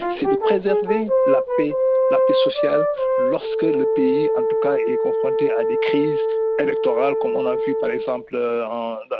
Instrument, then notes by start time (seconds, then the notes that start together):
horn
0.00 F4
0.23 G4
0.40 A4
0.66 G#4
0.86 A4
1.07 C5
1.46 B4
1.69 C5
2.54 D5
2.97 C5
3.40 A4